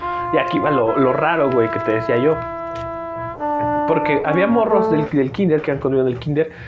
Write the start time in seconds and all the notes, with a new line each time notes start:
0.00 F4
0.87 E4
3.39 D4
4.24 C#4
4.67 A3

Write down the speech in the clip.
Y aquí va lo, lo raro, güey, que te decía yo. Porque había morros del, del kinder que han conmigo del kinder